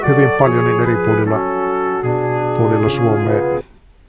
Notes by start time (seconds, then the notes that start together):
0.00 F#3 F#4 A4 D5
0.43 F3 G#4 C#5
0.85 B4
1.24 F#3 C#4 F#4 A4
2.02 B2 D4 G#4
2.83 C#3 C#4 F4
3.24 B3